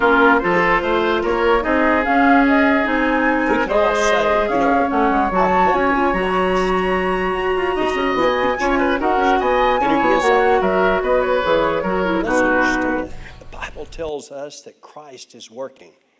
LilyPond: <<
  \new Staff \with { instrumentName = "flute" } { \time 4/4 \tempo 4 = 147 ais'4 c''2 cis''4 | dis''4 f''4 dis''4 gis''4~ | gis''4 dis''2 f''4 | fis''4 a''4 gis''4 ais''4~ |
ais''1 | gis''2 fis''4 gis''4~ | gis''4 fis''4 e''4 dis''8 cis''8~ | cis''2 b'2 | }
  \new Staff \with { instrumentName = "oboe" } { \time 4/4 f'4 a'4 c''4 ais'4 | gis'1~ | gis'8 ais'8 c''2 cis''4~ | cis''1~ |
cis''2. dis''4~ | dis''4 cis''8 b'8 ais'4 dis''4 | cis''2 ais'4 b'4~ | b'4 ais'4 fis'2 | }
  \new Staff \with { instrumentName = "clarinet" } { \time 4/4 cis'4 f'2. | dis'4 cis'2 dis'4~ | dis'4 gis'2. | cis'4 fis'4. f'8 fis'4~ |
fis'1~ | fis'4 f'4 fis'2 | e'4 fis'2. | gis'4 fis'8 e'8 dis'2 | }
  \new Staff \with { instrumentName = "bassoon" } { \time 4/4 ais4 f4 a4 ais4 | c'4 cis'2 c'4~ | c'4 gis2 cis'4 | a8 gis8 fis4 cis'4 fis4~ |
fis2 fis'8 f'8 dis'8 cis'8 | b4 cis'4 dis'8 cis'8 b4 | cis'8 b8 ais4 fis4 b4 | e4 fis4 b,2 | }
>>